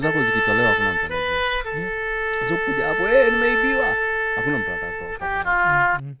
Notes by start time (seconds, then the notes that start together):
0.01 A4
1.09 B4
1.64 A4
5.20 G4
5.44 F4